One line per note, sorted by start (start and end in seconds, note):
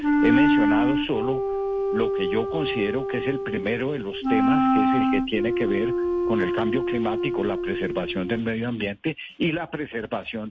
0.00 1.05 D4
1.06 4.22 G4
4.22 5.27 C4
5.27 8.40 F4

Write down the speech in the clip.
He mencionado solo lo que yo considero que es el primero de los temas, que es el que tiene que ver con el cambio climático, la preservación del medio ambiente y la preservación